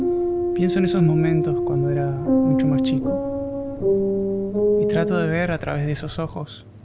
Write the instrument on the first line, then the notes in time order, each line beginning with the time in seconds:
tuba
0.00 F4
2.25 C4
3.03 C#4
3.80 G3
4.53 G#3